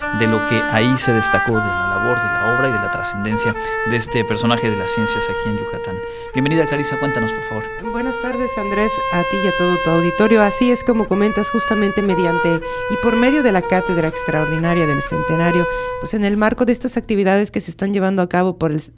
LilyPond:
\new Staff \with { instrumentName = "oboe" } { \time 4/4 \tempo 4 = 119 d'2 g'4 f'4~ | f'2~ f'8 ais'8 a'4 | ais'1~ | ais'8 a'2. ais'8~ |
ais'8 c''2.~ c''8~ | c''2 cis''2 | ais'4 b'2 ais'4 | b'4 cis''4 b'2 | }